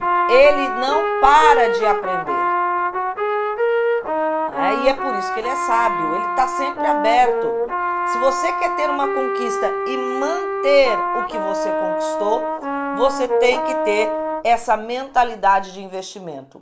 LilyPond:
\new Staff \with { instrumentName = "trombone" } { \time 4/4 \tempo 4 = 133 f'4 fis'4 gis'4 ais'4 | gis'8 fis'8 f'4. fis'8 gis'4 | ais'4 dis'4 cis'4 fis'4 | f'2. d'4 |
ais4 f'2. | g'1 | f'4 dis'2. | cis'4. ais8 dis'2 | }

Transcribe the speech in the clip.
ele não para de aprender. Né? E é por isso que ele é sábio, ele está sempre aberto. Se você quer ter uma conquista e manter o que você conquistou, você tem que ter essa mentalidade de investimento.